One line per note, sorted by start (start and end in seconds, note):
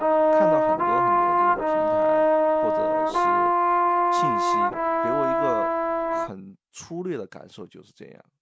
0.00 0.79 D#4
0.79 1.58 F4
1.58 3.13 D#4
3.13 4.71 F4
4.72 6.29 E4